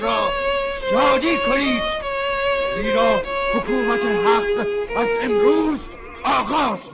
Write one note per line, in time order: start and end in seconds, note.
0.00 0.81 C#5
0.81 1.21 C5
1.23 1.63 C#5
1.63 2.01 D#5
2.01 2.82 C#5
2.82 3.23 C5
3.24 3.64 C#5
3.65 4.87 G#4
4.88 5.27 A#4
5.27 5.68 G#4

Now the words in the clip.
را شادی کنید. زیرا حکومت حق از امروز آغاز